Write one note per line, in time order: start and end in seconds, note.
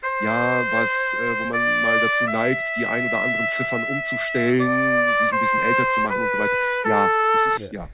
0.02 1.53 C5
1.53 2.27 D5
2.27 4.55 E5
4.58 5.32 D5
5.32 6.08 C5
6.09 6.84 B4
6.84 7.57 A4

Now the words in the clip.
ja, was, äh, wo man mal dazu neigt, die ein oder anderen Ziffern umzustellen, sich ein bisschen älter zu machen und so weiter. Ja, es ist, ja.